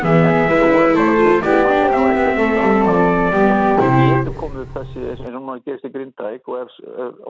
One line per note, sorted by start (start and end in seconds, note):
0.00 0.48 E3
0.00 0.47 B3
0.00 0.48 G#4
0.00 0.96 E5
0.48 0.95 G#3
0.48 1.17 E4
0.48 0.94 B4
0.94 1.42 A3
0.94 1.41 A4
0.94 1.42 C5
1.17 1.41 F4
1.42 1.91 B3
1.42 1.67 E4
1.42 2.37 G4
1.42 1.89 D5
1.67 1.91 D4
1.92 2.14 C4
1.92 3.32 C4
1.92 2.86 E5
2.14 2.36 B3
2.36 2.60 A3
2.36 3.31 A4
2.61 2.85 G3
2.85 3.30 F3
2.85 3.80 D5
3.30 3.77 G3
3.30 3.79 B3
3.30 4.26 G4
3.79 4.27 C3
3.79 4.26 E4
3.79 4.27 C5